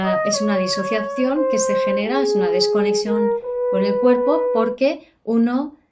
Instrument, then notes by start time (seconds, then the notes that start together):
horn
0.03 D#5
0.33 C#5
1.35 C5
2.04 G#4
3.06 A#4
3.42 B4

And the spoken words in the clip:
es una disociación que se genera, es una desconexión con el cuerpo porque uno